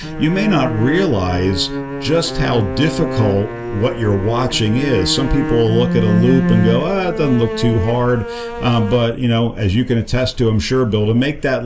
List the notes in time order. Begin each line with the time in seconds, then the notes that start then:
0.02 D#3
1.10 C#3
2.26 C3
3.36 A#2
4.51 D#3
5.67 F3
6.81 A3
7.95 A#3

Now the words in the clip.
You may not realize just how difficult what you're watching is. Some people will look at a loop and go, ah, it doesn't look too hard. Um, but, you know, as you can attest to, I'm sure, Bill, to make that